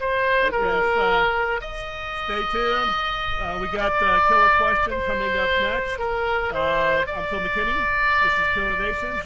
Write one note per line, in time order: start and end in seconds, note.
0.00 0.51 C5
0.51 1.60 A#4
1.61 3.79 D#5
3.80 4.89 D5
4.90 5.98 C5
5.98 6.53 A#4
6.54 7.06 C5
7.06 9.24 D5